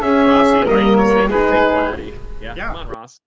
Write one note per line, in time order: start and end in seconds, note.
0.00 0.64 C#4
0.00 0.64 G#4
0.00 0.65 E5
0.64 1.27 G3
0.64 1.27 A#3
0.64 1.28 A#4
0.64 0.97 D#5
0.97 1.29 C#5
1.27 1.91 G#3
1.27 1.93 D#4
1.27 1.93 G#4
1.27 1.94 B4